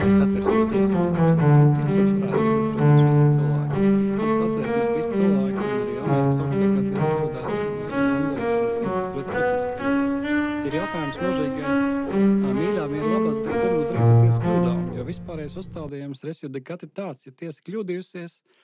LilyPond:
\new Staff \with { instrumentName = "double bass" } { \time 4/4 \tempo 4 = 129 g4 a8 g8 f8 e8 d4 | g4 a4 d2 | g4 a4 ais4 g4 | gis4 cis4 g4 dis4 |
gis4 cis'4 ais4 fis4 | b4 cis'4 d'4 dis'4 | c'4 cis'4 g4 gis4 | a4 ais4 ais,4 f4 | }